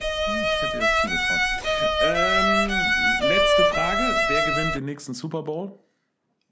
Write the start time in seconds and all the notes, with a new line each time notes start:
0.00 D#5
0.80 E5
1.07 F#5
1.64 D#5
2.14 E5
2.69 F#5
3.20 D5
3.71 E5